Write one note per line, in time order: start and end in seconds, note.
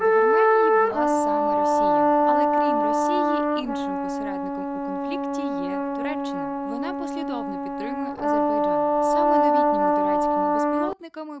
0.00 0.91 A4
0.93 3.63 D4
3.63 8.17 C#4
8.19 10.92 D4